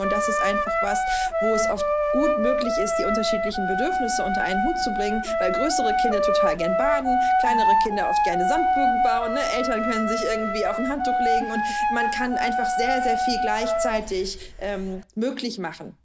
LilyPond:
\new Staff \with { instrumentName = "flute" } { \time 4/4 \tempo 4 = 137 d''4. e''8 fis''4 e''4 | d''2 e''2 | fis''1 | e''4 fis''4 d''4 e''4 |
fis''4 a''4 gis''4 fis''4~ | fis''4 e''2.~ | e''4 fis''4 gis''2 | fis''2. e''4 | }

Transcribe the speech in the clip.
Und das ist einfach was, wo es oft gut möglich ist, die unterschiedlichen Bedürfnisse unter einen Hut zu bringen, weil größere Kinder total gern baden, kleinere Kinder oft gerne Sandburgen bauen, ne? Eltern können sich irgendwie auf ein Handtuch legen und man kann einfach sehr, sehr viel gleichzeitig ähm, möglich machen.